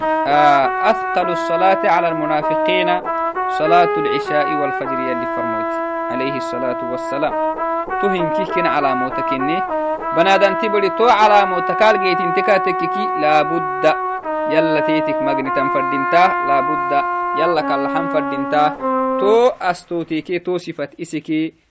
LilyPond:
\new Staff \with { instrumentName = "trombone" } { \time 4/4 \tempo 4 = 99 dis'8 e'8 fis'4 e'2 | dis'4 e'8 fis'8 gis'4 fis'4 | e'1 | dis'8 e'8 fis'8 dis'8 e'8 fis'8 e'8 fis'8 |
dis'8 e'2 fis'4.~ | fis'2.~ fis'8 dis'8~ | dis'4. f'2~ f'8~ | f'4 cis'2 c'4 | }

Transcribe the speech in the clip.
آه، أثقل الصلاة على المنافقين صلاة العشاء والفجر يلي فرموتي عليه الصلاة والسلام. تهن كيكين على موتكني بنادان تبري تو على موتكال جيت انتكاتككي لابد يلا تيتك مغني تنفردنتا لابد يلا كالحم فردنتا تو أستوتيكي تو صفت إسكي